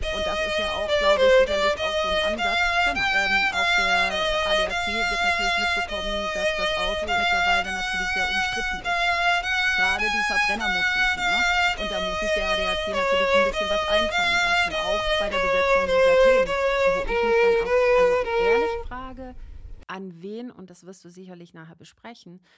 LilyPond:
\new Staff \with { instrumentName = "violin" } { \time 4/4 \tempo 4 = 102 dis''4. d''8 c''8 d''8 dis''4 | f''4 g''4 f''4 dis''4 | f''2 dis''2 | f''4 fis''2 f''4 |
fis''4 gis''4 fis''4 f''4 | dis''2 cis''4 dis''4 | f''4 dis''4 cis''4 c''4 | cis''4 ais'4 b'4 ais'4 | }